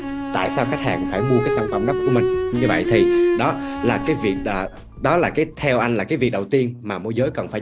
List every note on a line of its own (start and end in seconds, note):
0.00 1.13 C#4
1.14 1.68 G#4
1.68 2.53 F#4
2.56 2.84 D#4
2.84 3.40 F4
3.40 4.53 C#4